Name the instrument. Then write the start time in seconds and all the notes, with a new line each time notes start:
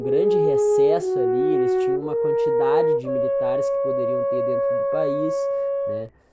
horn
0.00 G#4
0.99 F#4
2.02 A#4
3.04 C#5